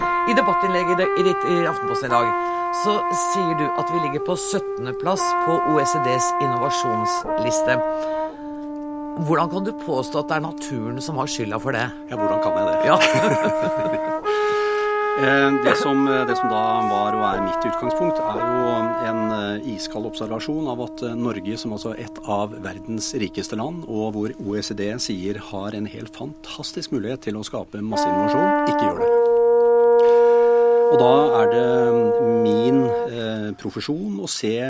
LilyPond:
\new Staff \with { instrumentName = "trombone" } { \time 4/4 \tempo 4 = 58 f'4 g'4 f'2 | g'4 f'2 dis'4 | d'2.~ d'8. dis'16~ | dis'4.~ dis'16 gis'2 fis'16~ |
fis'8. e'8 dis'8 e'4 dis'4~ dis'16~ | dis'1~ | dis'2. d'4 | ais1 | }